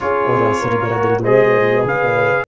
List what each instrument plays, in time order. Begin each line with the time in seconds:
0.00 tuba C#4, trombone F4, horn G#4, trumpet C#5
0.32 tuba C4
0.60 tuba A#3, horn A#4
0.90 trombone F#4
1.22 tuba G#3, trombone G#4, horn C5, trumpet D#5
1.84 tuba C#3, horn B4, trumpet F5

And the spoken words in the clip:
oraz Ribera del Duero, Rioche.